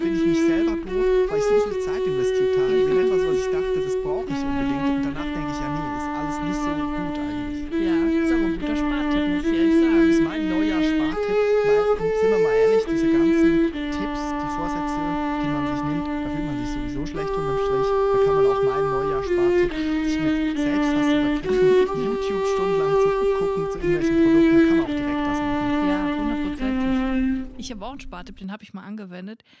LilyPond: \new Staff \with { instrumentName = "viola" } { \time 4/4 \tempo 4 = 70 e'4 fis'8 gis'8 fis'2~ | fis'4 cis'4 d'2~ | d'4 e'4 d'4 e'4 | dis'4 gis'4 a'4 e'4 |
d'1 | g'2~ g'8 f'8 dis'4 | d'4 fis'8 g'2~ g'16 f'16 | e'4 d'2 c'4 | }